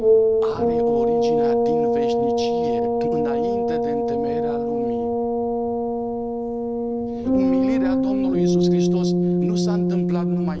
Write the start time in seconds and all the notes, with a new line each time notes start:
0.00 A3
0.58 A#3
7.25 C4
8.31 F3